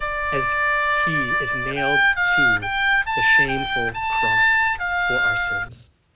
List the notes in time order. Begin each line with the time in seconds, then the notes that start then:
0.00 D5
1.75 G5
2.16 F5
2.61 G5
3.06 A5
3.48 G5
3.94 A5
4.79 F5